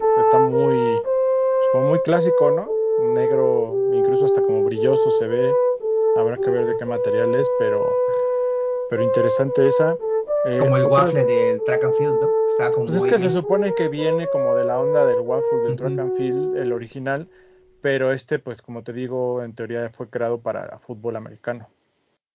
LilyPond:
\new Staff \with { instrumentName = "horn" } { \time 4/4 \tempo 4 = 114 a'4 ais'4 c''2 | b'4 a'2 g'4~ | g'4 a'4 b'4 a'4 | g'8 a'8 b'2.~ |
b'4 c''4 b'4 a'8 d''8 | cis''4 b'4 a'2~ | a'8 g'8 fis'8 gis'8 ais'8 b'8 cis''4 | b'4 ais'4 fis'2 | }